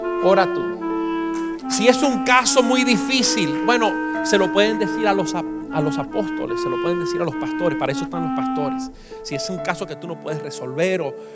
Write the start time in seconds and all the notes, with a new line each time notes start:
0.00 F4
0.77 E4
1.58 C4
2.43 C#4
3.22 D#4
5.65 C#4
6.07 D#4
6.45 F4
7.27 D#4
7.86 C#4
8.10 C4